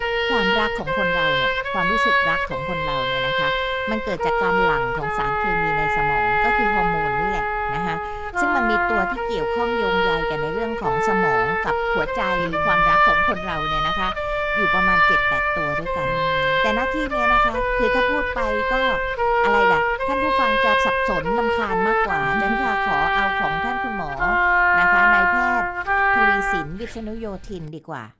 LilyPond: \new Staff \with { instrumentName = "oboe" } { \time 4/4 \tempo 4 = 72 ais'4 c''4 cis''4 c''4~ | c''4 ais'4 gis'2~ | gis'2 f'4 ais'4~ | ais'4 a'4 ais'8 c''8 d''4 |
dis''4 d''2 c''4~ | c''8 d''8 b'4 c''4 ais'4 | c''4. ais'8 a'8 g'4.~ | g'4 f'2 g'4 | }